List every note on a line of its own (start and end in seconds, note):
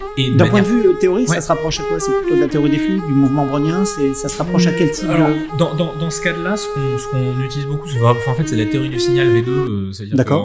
0.00 1.48 G#4
1.48 1.73 A#4
1.76 2.00 G#4
2.00 2.23 G4
2.23 2.48 F4
2.50 2.98 D#4
2.98 4.46 G#4
4.47 4.97 A#4
4.97 5.47 D#4
5.48 7.95 G#4
7.95 8.40 A#4
8.40 8.90 D#4
8.94 9.43 F4
9.43 9.67 F#4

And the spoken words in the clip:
D'un point de vue euh, théorique, Ouais. ça se rapproche à quoi? C'est plutôt de la théorie des fluides, du mouvement brownien? C'est, Ça se rapproche à quel type Alors, de... dans, dans, dans ce cas-là, ce qu'on ce qu'on utilise beaucoup, enfin, en fait, c'est la théorie du signal V2. euh, C'est-à-dire D'accord.